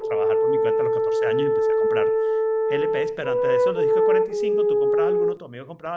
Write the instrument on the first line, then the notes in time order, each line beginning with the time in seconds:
horn
0.00 A4
3.22 B4
3.74 A4
4.28 G#4